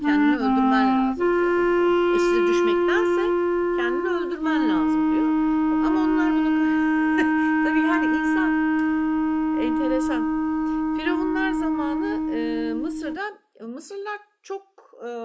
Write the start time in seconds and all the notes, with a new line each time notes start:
0.00 D4
0.37 C4
1.16 F4
4.40 D#4